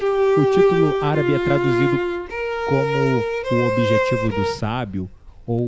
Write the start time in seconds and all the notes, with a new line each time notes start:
0.00 G4
1.13 F4
2.30 A#4
3.43 C5
4.30 A#4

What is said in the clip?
O título árabe é traduzido como o objetivo do sábio ou